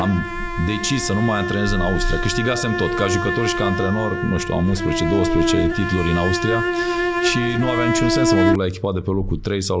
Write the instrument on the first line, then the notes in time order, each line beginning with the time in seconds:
cello
0.00 F4
4.77 E4
5.70 F4
7.60 E4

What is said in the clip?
am decis să nu mai antrenez în Austria. Câștigasem tot, ca jucător și ca antrenor, nu știu, am 11-12 titluri în Austria și nu avea niciun sens să mă duc la echipa de pe locul 3 sau